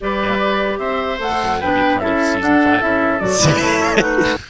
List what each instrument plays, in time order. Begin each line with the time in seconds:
0.01 bassoon G3, clarinet G4, oboe B4, flute D5
0.78 bassoon C4, oboe C5, flute E5
1.18 bassoon A3, clarinet A4, flute F#5
1.59 bassoon B3, clarinet D4, oboe B4, flute G5
1.99 bassoon C#4, clarinet E4, oboe A4, flute E5
2.39 clarinet D4, bassoon D4, flute F#5
2.80 bassoon C#4, clarinet E4, flute E5
3.19 bassoon F#3, clarinet F#4, flute D5
3.38 bassoon G#3, clarinet E4, oboe B4
3.59 bassoon A3, flute C#5
3.79 oboe A4
3.92 oboe G#4
3.98 clarinet D#4, oboe F#4, flute B4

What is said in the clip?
Yeah. Hopefully it'll be a part of season five or whatever.